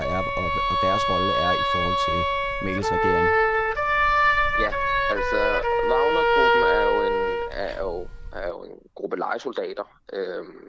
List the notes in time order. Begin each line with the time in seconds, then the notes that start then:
0.00 C#5
2.82 A4
3.75 D5
4.70 C#5
5.15 B4
5.62 A#4